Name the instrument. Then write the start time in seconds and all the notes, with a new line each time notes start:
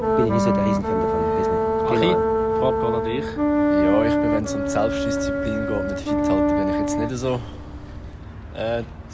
bassoon
0.00 A3
0.27 G3
0.81 A3
3.35 D4
4.42 C#4
6.04 D4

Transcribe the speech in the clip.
bin ich nicht so der Riesenfan davon. Keine Achi. Frage geht an dich. Ja, ich bin, wenn es um die Selbstdisziplin geht, mit fit halten, bin ich jetzt nicht so äh,